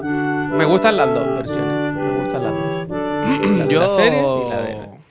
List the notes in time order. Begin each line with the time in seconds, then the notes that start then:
0.00 D3 D4 F#4 F#5
0.47 G3 B4 E5
0.93 A3 C#4 A4
1.19 G4
1.45 D3 D4 F#4 D5
1.92 G3 G4 B4
2.16 F#3
2.38 E3 E4 C#5
2.86 F#3 D4 A4 D5
3.11 D3
3.37 G3 B4
3.61 G4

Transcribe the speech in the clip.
me gustan las dos versiones. Me gustan las dos. La de la serie y la de...